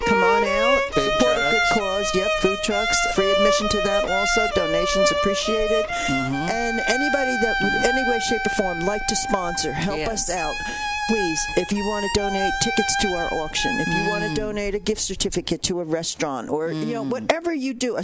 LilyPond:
\new Staff \with { instrumentName = "violin" } { \time 4/4 \tempo 4 = 133 ais'4 cis''4 dis''4 f''4 | dis''2 f''4 d''4 | dis''4 f''4 d''2 | dis''4 f''4 g''2~ |
g''1~ | g''2. gis''4~ | gis''2 ais''4 g''4~ | g''2 gis''2 | }